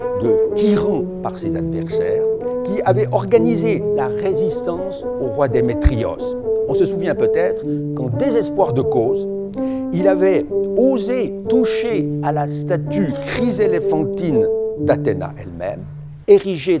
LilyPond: \new Staff \with { instrumentName = "tuba" } { \time 4/4 \tempo 4 = 126 b8 a8 gis4 fis4 e4 | a4 b4 b,4 e4 | gis4 a8 b8 cis'8 b8 cis'8 a8 | d'8 cis'8 b8 a8 g4 a4 |
d4 d'4 ais8 a8 g4 | c'4 d'4 g2 | a4 d2 d'8 cis'8 | b8 a8 g4 a4 d4 | }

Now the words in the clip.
de tyran par ses adversaires, qui avait organisé la résistance au roi Démétrios. On se souvient peut-être qu'en désespoir de cause, il avait osé toucher à la statue chryséléphantine d'Athéna elle-même, érigée